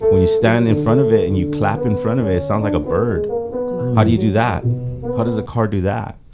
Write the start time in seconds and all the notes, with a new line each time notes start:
0.01 A3
0.44 F#3
0.66 D3
0.86 A3
1.29 D3
1.75 B3
2.21 C#4
2.60 D4
2.85 B3
3.07 G#3
3.29 A#3
3.52 B3
3.96 E3
4.15 F#3
4.63 B2
5.02 B3